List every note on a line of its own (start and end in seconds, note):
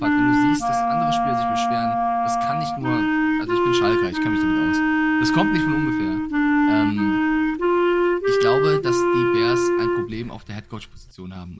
0.00 0.59 D4
0.59 2.80 A#3
2.80 3.44 D#4
3.46 4.09 F4
4.11 6.30 D#4
6.30 6.93 D4
6.93 7.56 D#4
7.58 8.20 F4
8.20 8.82 G4
8.82 10.08 F4